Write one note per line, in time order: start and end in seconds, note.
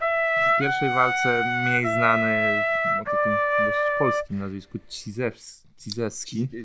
0.00 0.60 E5
0.60 1.82 F#5
1.83 3.04 E5
3.06 4.27 D5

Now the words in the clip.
w pierwszej walce mniej znany o takim dosyć polskim nazwisku Cizews- Cizewski.